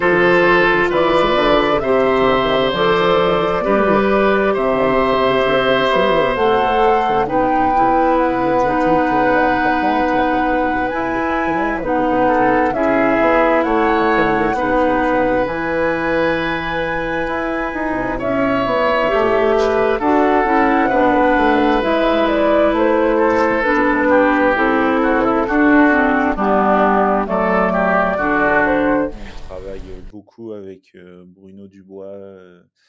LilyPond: <<
  \new Staff \with { instrumentName = "flute" } { \time 4/4 \tempo 4 = 66 c''4 d''4 e''4 d''4~ | d''4 e''2 fis''4 | g''4 fis''2. | gis''4 fis''4 e''4 fis''4~ |
fis''4 gis''2. | e''2 fis''2 | e''8 d''8 c''4 b'4 a'4~ | a'4 g'4 d''4. c''8 | }
  \new Staff \with { instrumentName = "oboe" } { \time 4/4 a'4 b'4 c''2 | b'4 c''2. | b'1~ | b'4. a'8 gis'4 cis''4 |
b'1 | cis''4. b'8 a'4 b'4~ | b'4. a'4 g'4 fis'16 e'16 | fis'4 d'4 a'8 g'8 fis'4 | }
  \new Staff \with { instrumentName = "clarinet" } { \time 4/4 f'2 g'4 a'4 | g'2. a'4 | dis'8 e'4 dis'2~ dis'8 | e'4 dis'4 e'2 |
dis'4 e'2.~ | e'4 g'4 fis'8 e'8 d'4 | e'2 d'4 e'4 | d'8 c'8 b4 a4 d'4 | }
  \new Staff \with { instrumentName = "bassoon" } { \time 4/4 f4 e8 d8 c4 f4 | g4 c4 c'8 b8 a4 | b1 | e'4 b4 cis'8 b8 a4 |
b4 e2 e'8 dis'8 | cis'8 b8 a4 d'8 cis'8 b8 a8 | gis4 a4 b4 c'4 | d'4 g4 fis4 d4 | }
>>